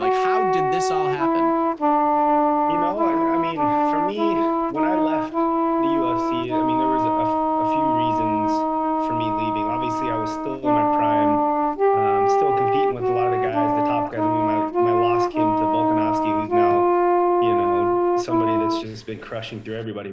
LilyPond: \new Staff \with { instrumentName = "saxophone" } { \time 4/4 \tempo 4 = 102 fis'2 e'4 d'4~ | d'4 e'4 d'4 e'4 | dis'4 e'2 dis'4~ | dis'1~ |
dis'2 d'2 | g'2 fis'4 d'4 | dis'4 f'4 dis'2 | f'2. e'4 | }